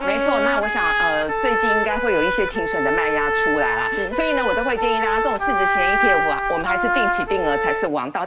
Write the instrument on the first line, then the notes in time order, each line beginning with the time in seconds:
oboe
0.00 C#4
0.61 G#4
1.27 A4
1.88 B4
2.53 A4
4.11 B4
4.76 A4
5.39 G4
6.64 F4
7.26 A4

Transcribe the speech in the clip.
没错，那我想呃最近应该会有一些停损的卖压出来啦。是，所以呢我都会建议大家这种市值型 ETF 啊，我们还是定期定额才是王道。